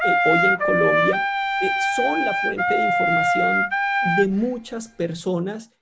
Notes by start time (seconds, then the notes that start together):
0.00 F5
0.59 D5
1.12 G5
2.57 F5
3.70 G5